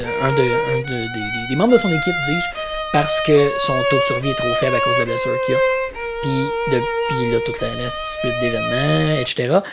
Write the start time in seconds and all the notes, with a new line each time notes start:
0.03 A#4
0.84 F#5
1.69 F5
2.54 D#5
3.36 C#5
4.23 D#5
4.62 C#5
5.06 C5
5.94 A#4
7.58 D#5